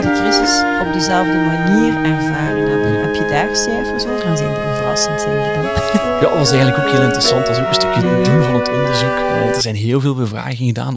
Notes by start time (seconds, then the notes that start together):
0.00 D4 G4 A#4 F5
0.45 F4
0.83 D#4 G5
1.64 D#3
2.43 G#3 C5 G#5
4.04 G#4 D#5
5.62 C#4 C#5 E5
6.03 B3
6.43 A#3 C#4 F#5
6.82 G#3
7.23 A#3 F#4 E5
7.63 F#3 A#4
8.01 B3 B4 D5
8.85 G4